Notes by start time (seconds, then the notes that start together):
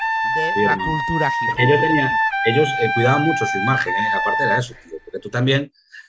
0.00 A5
0.78 A#5
1.56 A5
2.31 G5
3.85 A5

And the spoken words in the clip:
de la cultura hip Ellos, eh, cuidaban mucho su imagen, ¿eh? aparte era eso, tío. Porque tú también